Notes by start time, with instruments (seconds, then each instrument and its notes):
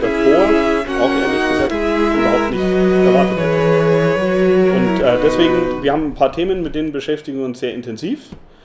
0.00 cello C#4, viola E4, violin G#4 E5
0.85 cello A#3, viola C#4, violin F#4 F#5
1.27 viola D#4
1.68 cello G#3, viola E4, violin G#4 E5
2.12 violin A#4
2.51 cello F#3, viola F#4, violin B4 D#5
3.35 cello E3, viola G#4, violin C#5
4.15 cello F#3, viola F#4
4.61 violin A#4
4.85 viola E4
5.02 cello B2, viola D#4, violin F#4 B4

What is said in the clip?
davor, auch ehrlich gesagt, überhaupt nicht erwartet hätte. Und äh, deswegen, wir haben ein paar Themen, mit denen beschäftigen wir uns sehr intensiv.